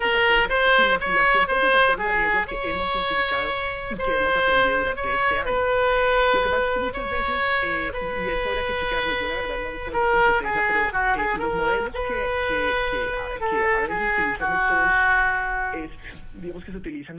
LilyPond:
\new Staff \with { instrumentName = "oboe" } { \time 4/4 \tempo 4 = 121 ais'4 c''4 cis''4 c''4 | gis'4 cis''2. | c''2 cis''4 b'4~ | b'2 cis''2 |
b'1 | ais'4 gis'4 fis'8 gis'8 ais'4 | b'2. a'4 | gis'4 fis'2. | }